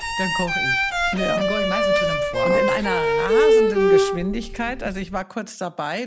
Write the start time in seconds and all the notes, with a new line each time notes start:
0.00 A#5
0.47 G5
0.91 F5
1.16 D#5
1.40 D5
2.33 C5
2.83 A#4
3.27 A4
3.74 G4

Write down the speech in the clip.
dann koche ich. Ja. Dann koche ich meistens schon am Vorabend. Und in einer rasenden Geschwindigkeit. Also ich war kurz dabei.